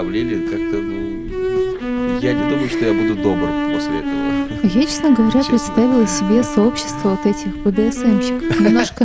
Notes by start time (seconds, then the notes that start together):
0.00 E4
1.30 F#4
1.80 B3
2.21 D4
2.70 E4
3.15 D4
4.02 C#4
4.48 D4
7.73 C#4
7.95 B3
8.41 E4